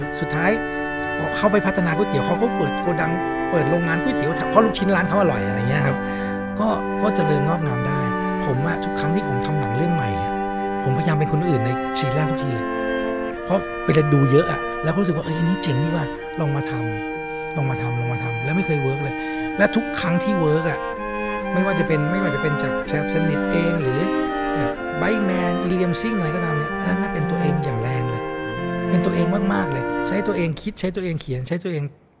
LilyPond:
<<
  \new Staff \with { instrumentName = "oboe" } { \time 4/4 \tempo 4 = 63 a'2 b'8 c''8 a'4~ | a'4 g'2 b'4 | d''4 b'2. | e''4 c''4 d''2 |
ais''4 g''2.~ | g''2 gis''8 g''8 f''4 | g''8 f''8 dis''4 f''8 dis''8 d''4~ | d''4 c''2 ais'4 | }
  \new Staff \with { instrumentName = "flute" } { \time 4/4 fis'2 g'2 | fis'4 d'2 g'4 | a'4 g'2.~ | g'4 f'2. |
ais'1~ | ais'4 c''2. | b'4 g'4 f'2 | g'2 f'2 | }
  \new Staff \with { instrumentName = "cello" } { \time 4/4 d'2. e'4 | d'8 c'8 b2 d'4~ | d'1 | c'2 ais2 |
f'4 dis'2.~ | dis'2. d'8 c'8 | d'4 dis'8 d'8 c'4 ais4~ | ais2 a4 d'4 | }
  \new Staff \with { instrumentName = "cello" } { \time 4/4 d2 g4 c4 | d4 g,2 g4 | fis4 g2. | c'4 a4 ais2 |
d'4 dis'4 dis2 | dis'8 d'8 c'8 ais8 gis8 g8 gis4 | g4 c'8 ais8 a4 ais8 a8 | g8 f8 dis4 f4 ais,4 | }
>>